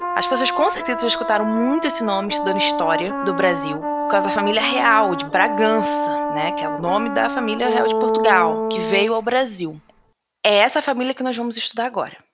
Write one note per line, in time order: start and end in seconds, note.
0.00 0.76 F4
0.77 2.28 E4
2.28 3.04 D4
3.07 3.80 C#4
3.80 4.56 D4
4.56 5.31 C#4
5.31 6.83 D4
6.86 7.61 C#4
7.61 9.13 A3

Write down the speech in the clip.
As pessoas com certeza já escutaram muito esse nome estudando história do Brasil, por causa da família real de Bragança, né, que é o nome da família real de Portugal, que veio ao Brasil. É essa família que nós vamos estudar agora.